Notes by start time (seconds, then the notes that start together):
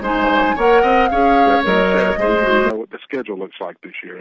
0.00 G#3 D#4 C5 G#5
0.55 A#3 A#4 C#5 F#5
0.82 C4 D#5
1.08 C#4 G#4 C#5 F5
1.62 F#3 A#4 D#5
2.17 G#3 G#4 C5
2.42 F#4